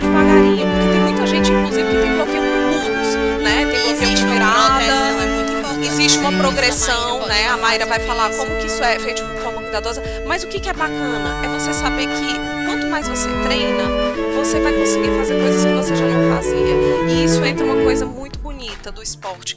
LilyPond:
<<
  \new Staff \with { instrumentName = "violin" } { \time 4/4 \tempo 4 = 106 g'4 d''4 b'4 fis''4 | g''2 fis''4 g''4 | e''2 fis''2 | e''1~ |
e''2. fis''4~ | fis''2. e''4 | d''4 cis''2 d''4 | cis''4 b'2 a'4 | }
  \new Staff \with { instrumentName = "violin" } { \time 4/4 d'4 a'4. g'8 a'4 | g'4 a'2 b'4 | a'1~ | a'1~ |
a'1~ | a'2. b'4~ | b'4 a'2.~ | a'2~ a'8 gis'8 e'4 | }
  \new Staff \with { instrumentName = "viola" } { \time 4/4 b4 d'2 c'4 | d'4 a4 d'2 | cis'2 d'2 | cis'1~ |
cis'2. d'4~ | d'2. b4~ | b4 e'2 d'4 | e'4 fis'4 e'8. d'16 cis'4 | }
  \new Staff \with { instrumentName = "cello" } { \time 4/4 g4 fis4 g4 a4 | b4 cis'4 d'4 g4 | a2 d4 fis8 d8 | a1~ |
a2. d4~ | d2 d'4 gis4~ | gis4 a4 gis4 fis4 | e4 d4 e4 a,4 | }
>>